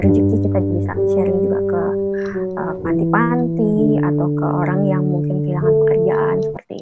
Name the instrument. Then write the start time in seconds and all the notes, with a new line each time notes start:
tuba
0.00 G2
0.95 G3
2.32 F#3
2.83 E3
3.75 D3
5.60 A3